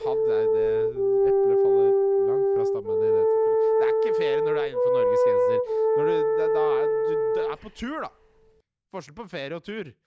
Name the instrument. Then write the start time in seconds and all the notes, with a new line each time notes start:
horn
0.00 A4
0.94 G4
2.84 A4
4.72 B4
5.66 A4